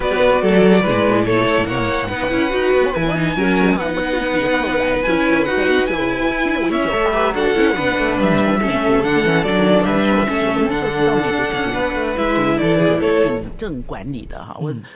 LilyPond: <<
  \new Staff \with { instrumentName = "violin" } { \time 4/4 \tempo 4 = 143 d''2. cis''4 | fis''2. gis''4~ | gis''4 fis''2. | gis''4 fis''4 gis''2 |
e''4. fis''2 e''8~ | e''4. fis''4 d''4 e''8~ | e''4. fis''2~ fis''8~ | fis''4 e''4 d''4 cis''4 | }
  \new Staff \with { instrumentName = "violin" } { \time 4/4 b'4 a'4 b'4 a'4 | cis''4 b'2. | ais'4 b'2.~ | b'1 |
cis''4 b'8 a'4 b'4.~ | b'8 a'2. b'8~ | b'8 a'2.~ a'8 | b'2 a'8 gis'8 a'4 | }
  \new Staff \with { instrumentName = "viola" } { \time 4/4 fis'2 e'2~ | e'4 dis'8 e'8 fis'4 e'8 dis'8 | cis'4 dis'2. | e'4 fis'4 e'2~ |
e'8 a'8 g'8 fis'8 e'8 d'4.~ | d'8 cis'4 d'8 cis'8 d'4.~ | d'8 cis'4 d'2~ d'8~ | d'4 e'2. | }
  \new Staff \with { instrumentName = "cello" } { \time 4/4 b4 fis4 gis4 a4 | ais4 b8 cis'8 dis'8 b8 e4 | fis4 b2. | cis'4 dis'4 e'2 |
cis'8 a4 d'8 cis'8 b8 a8 g8~ | g8 a4 d8 e8 fis4 g8~ | g8 a4 d4. d'8 cis'8 | b8 a8 gis4 e4 a4 | }
>>